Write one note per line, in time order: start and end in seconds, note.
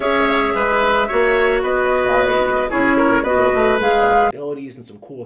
0.00 0.53 C#4
0.00 1.08 G#4
0.00 0.53 C#5
0.00 1.60 E5
0.54 1.08 G#3
0.54 1.08 B4
1.08 1.62 A#3
1.08 2.69 F#4
1.08 1.62 C#5
1.62 2.70 B3
1.62 2.69 B4
1.62 2.70 D#5
2.69 3.23 C#4
2.69 3.23 E4
2.69 2.97 G#4
2.69 3.23 C#5
2.97 3.23 A#4
3.23 3.50 B3
3.23 3.78 F#4
3.23 4.31 B4
3.23 3.77 D#5
3.54 3.80 A3
3.78 4.31 G#3
3.78 4.31 G#4
3.78 4.31 F5